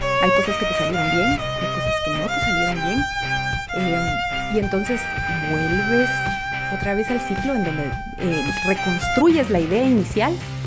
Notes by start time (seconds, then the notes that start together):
0.01 C#5
0.46 D#5
0.93 F5
1.37 D#5
2.28 F5
2.75 G5
3.68 F5
4.60 G5
8.30 G#5
8.76 G5
9.00 F5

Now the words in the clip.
Hay cosas que te salieron bien, hay cosas que no te salieron bien. Em, y entonces vuelves otra vez al ciclo en donde eh, reconstruyes la idea inicial,